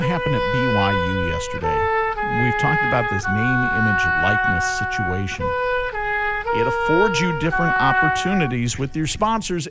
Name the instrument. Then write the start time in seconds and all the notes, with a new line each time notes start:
oboe
0.00 B4
1.62 A4
2.15 G#4
3.22 F#4
5.39 B4
5.92 G#4
6.45 A#4
7.50 F#4